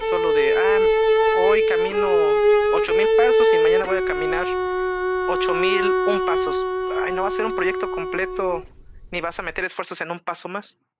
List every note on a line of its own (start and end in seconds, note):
0.00 1.90 A4
1.92 2.87 G#4
2.88 3.84 A4
3.85 8.61 F#4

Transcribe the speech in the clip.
solo de, ah, hoy camino ocho mil pasos y mañana voy a caminar ocho mil un pasos. Ay, no va a ser un proyecto completo, ni vas a meter esfuerzos en un paso más.